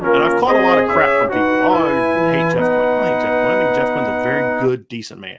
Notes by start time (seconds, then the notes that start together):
0.00 A#3 C#4 F4 A#4
0.46 C4 G#4 C5 D#5
0.88 C#4 C#5 E5
1.28 D#4 F#4 B4 F#5
1.71 E4 G#5
2.15 E3
2.57 B3 D#4 F#5